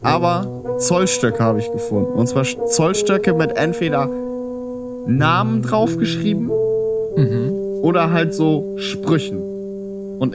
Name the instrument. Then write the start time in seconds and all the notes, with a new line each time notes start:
tuba
0.02 B2
0.63 B3
1.29 A#3
1.92 B3
2.58 A#3
2.91 G#3
3.23 A#3
3.86 B3
5.17 B2
5.79 E3
6.48 A3
7.10 G3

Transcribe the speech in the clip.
aber Zollstöcke habe ich gefunden. Und zwar Zollstöcke mit entweder Namen draufgeschrieben oder halt so Sprüchen. Und